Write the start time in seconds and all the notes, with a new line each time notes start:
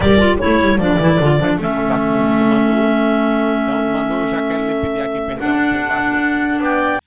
0.00 G3 G4 A#4 D5
0.18 F4
0.39 A3 E4 A4 C#5
0.61 G3
0.77 F3 D4 D5
0.98 E3 E4
1.19 D3 F4
1.39 F3 D4
1.57 A3 C#4 E5
5.39 D4 F#5
6.60 B3 D5 G5